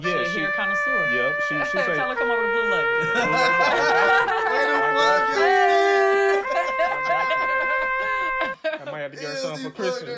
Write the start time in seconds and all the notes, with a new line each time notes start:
0.03 D5
2.15 A#4
3.22 C5
3.72 A#4
4.30 A4
5.35 G4
6.43 C5